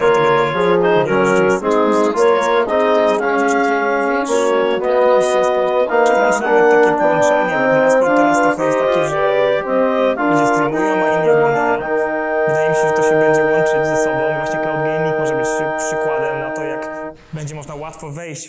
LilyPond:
<<
  \new Staff \with { instrumentName = "clarinet" } { \time 4/4 \tempo 4 = 112 cis''4. c''8 ais'4 gis'4 | cis''4 dis''4 f''2 | cis''4 dis''2 f''4 | fis''4 g''2 f''4 |
dis''4 d''4 dis''4 f''4 | g''4 f''4 g''2~ | g''1~ | g''1 | }
  \new Staff \with { instrumentName = "horn" } { \time 4/4 ais'4 gis'4 fis'4 dis'4 | ais'4 gis'2. | fis'2. b'4 | ais'4 d''4 c''4. b'8 |
c''4 b'4 c''4 ais'4~ | ais'1~ | ais'1~ | ais'1 | }
  \new Staff \with { instrumentName = "trombone" } { \time 4/4 f'4. dis'8 cis'4 c'4 | f'4 dis'4 cis'2~ | cis'4 b2 dis'4 | d'2 dis'4 f'4 |
g'2. f'4 | dis'4. d'8 dis'2~ | dis'1~ | dis'1 | }
  \new Staff \with { instrumentName = "bassoon" } { \time 4/4 ais4 f4 fis4 gis4 | ais4 c'4 cis'2 | ais4 b2 ais8 gis8 | ais4 b4 c'4 d'4 |
dis'8 f'8 g'4 c'4 d'4 | dis'4 ais4 dis2~ | dis1~ | dis1 | }
>>